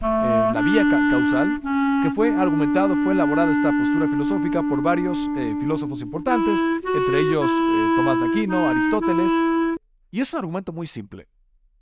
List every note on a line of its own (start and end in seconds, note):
0.01 0.54 A3
0.54 1.61 D4
1.61 2.15 C#4
2.15 6.26 D4
6.26 6.80 E4
6.82 7.36 F#4
7.38 8.45 E4
8.45 8.98 D#4
8.98 9.77 E4